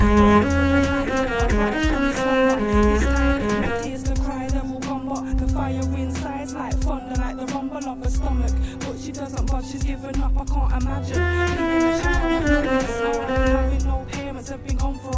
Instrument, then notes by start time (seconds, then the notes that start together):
cello
0.00 G#3
0.42 C#4
1.08 C4
1.27 A#3
1.50 G#3
1.72 D#4
1.93 C#4
2.15 C4
2.58 G#3
3.03 C#4
3.40 G#3
3.65 A#3
3.85 C4
11.14 F4
11.56 E4
12.01 F4
12.20 E4
12.42 D4
12.64 C4
12.85 A#3
13.27 C4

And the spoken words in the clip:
Waiting for the night he don't arise from his slumber. This time, no tears to cry, they're all gone, but the fire inside's like thunder, like the rumble of her stomach. But she doesn't budge, she's given up. I can't imagine being a child, not knowing a smile, and having no parents have been gone for